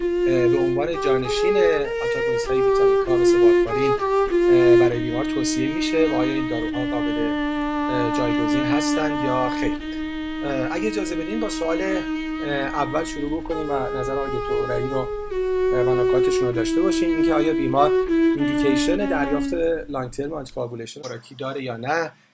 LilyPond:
\new Staff \with { instrumentName = "viola" } { \time 4/4 \tempo 4 = 98 f'4. g'8 gis'4 ais'4 | g'4 f'4 gis'8 g'8 f'4 | dis'2. d'4~ | d'1 |
dis'1~ | dis'2 gis'2~ | gis'4 fis'2 e'4~ | e'4 fis'8 e'8 d'4 cis'4 | }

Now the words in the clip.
به عنوان جانشین آنتاگونیست های ویتامین کا مثل وارفارین برای بیمار توصیه میشه و آیا این داروها قابل جایگزین هستند یا خیر؟ اگه اجازه بدین با سوال اول شروع بکنیم و نظر آقای دکتر اورایی رو و نکاتشون رو داشته باشیم اینکه آیا بیمار indication دریافت long-term anticoagulation خوراکی داره یا نه؟